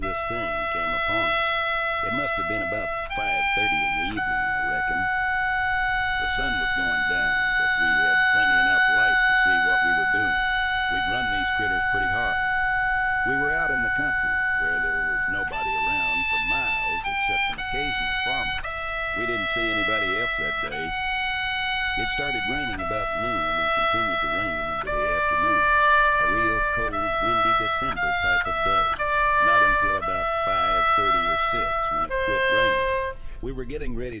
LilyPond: \new Staff \with { instrumentName = "oboe" } { \time 4/4 \tempo 4 = 58 e''2. g''4 | fis''1~ | fis''1~ | fis''2. a''4~ |
a''8 g''8 fis''4 e''2 | fis''2 e''2 | d''2 e''4 f''8 e''8 | d''4 e''2 c''4 | }